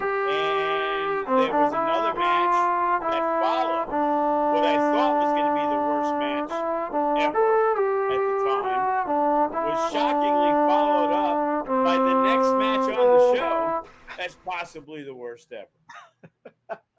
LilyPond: \new Staff \with { instrumentName = "trombone" } { \time 4/4 \tempo 4 = 139 g'2. c'8 d'8 | e'4 f'2 e'4~ | e'4 d'2.~ | d'2. e'4 |
d'4 a'4 g'2 | fis'4 d'4 e'4 d'4~ | d'2. c'4~ | c'2 b4 e'4 | }